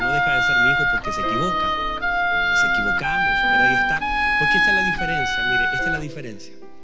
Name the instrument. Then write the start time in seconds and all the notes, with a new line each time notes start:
oboe
0.00 F5
1.03 D#5
2.00 F5
3.02 G5
4.00 G#5
4.98 F#5